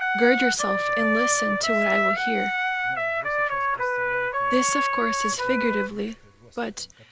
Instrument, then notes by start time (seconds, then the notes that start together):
trumpet
0.00 F#5
0.58 D5
1.62 E5
2.16 F#5
2.96 E5
3.24 D5
3.49 C#5
3.78 B4
4.32 C#5
5.37 B4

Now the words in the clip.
gird yourself and listen to what I will hear. This, of course, is figuratively, but